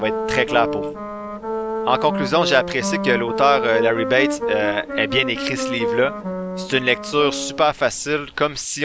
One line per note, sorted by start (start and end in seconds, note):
0.00 0.46 A3
0.46 0.92 D3
0.93 1.40 G#3
1.41 2.07 A3
2.07 2.30 G3
2.30 2.77 F3
2.79 3.24 G3
3.24 3.70 A3
3.70 3.93 A#3
3.93 4.15 C4
4.15 4.38 D4
4.39 4.61 A#3
4.61 4.84 D#4
4.88 5.08 C#4
5.08 5.31 C4
5.34 5.55 C#4
5.55 5.78 C4
5.78 6.01 A#3
6.03 6.22 G#3
6.22 6.69 F#3
6.69 7.15 G#3
7.15 7.61 C#3